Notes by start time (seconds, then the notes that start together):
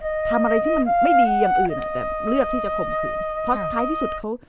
0.00 D#5
0.85 F5
1.25 F#5
1.68 D#5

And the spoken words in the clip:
ทำอะไรที่มันไม่ดีอย่างอื่นอะแต่เลือกที่จะข่มขืน เพราะค่ะท้ายที่สุดเขา